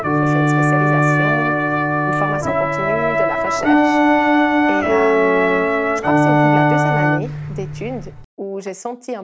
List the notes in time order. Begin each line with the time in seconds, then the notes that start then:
0.00 D3 F#4 A4 D5
2.41 C#4 E4 E5
3.62 D4 F#5
4.82 A3 C#4 E5
6.02 D3 D4 F#5